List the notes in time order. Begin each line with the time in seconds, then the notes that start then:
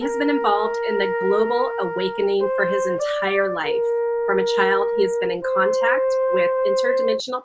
0.00 A#4
2.39 C5
2.99 D5
3.64 A#4
5.41 C5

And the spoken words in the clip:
has been involved in the global awakening for his entire life. From a child, he has been in contact with interdimensional